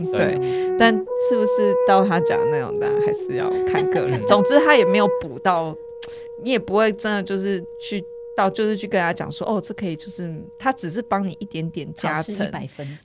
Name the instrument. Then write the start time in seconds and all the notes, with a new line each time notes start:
horn
0.00 F#4
1.06 B4
2.11 A#4
2.66 G#4
3.17 F#4
4.19 B4
5.24 A#4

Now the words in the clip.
对，但是不是到他讲的那种，当然还是要看个人。总之，他也没有补到，你也不会真的就是去。到就是去跟他讲说，哦，这可以，就是他只是帮你一点点加成，一百分。